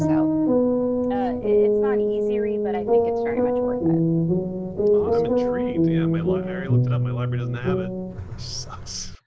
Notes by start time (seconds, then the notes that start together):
0.00 D#4
0.46 B3
1.42 G#3
2.87 A#3
3.36 B3
3.81 E3
4.28 F#3
4.77 G#3
5.06 A#3
5.28 B3
5.74 E3
6.24 F#3
6.69 B2
7.65 F#3